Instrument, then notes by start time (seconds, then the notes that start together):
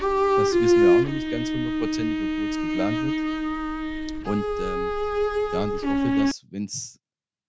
viola
0.00 G4
0.51 F4
1.07 D#4
4.25 G#4
5.83 C#4